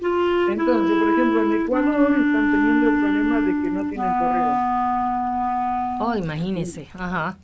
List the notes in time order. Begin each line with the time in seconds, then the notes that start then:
0.00 F4
0.56 E4
1.70 D4
3.95 B3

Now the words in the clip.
Entonces, por ejemplo, en Ecuador están teniendo el problema de que no tienen correo. Oh, imagínese, ajá.